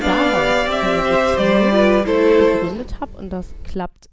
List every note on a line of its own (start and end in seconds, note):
0.00 0.66 B3
0.00 0.34 D4
0.00 1.03 D5
0.00 0.68 F5
0.34 1.71 G4
0.66 1.35 C4
0.66 1.37 E5
1.04 1.73 C5
1.37 2.06 G3
1.37 2.05 D5
1.71 2.04 F4
1.71 2.06 B4
2.04 2.74 A3
2.04 2.72 E4
2.04 2.74 A4
2.04 2.74 C5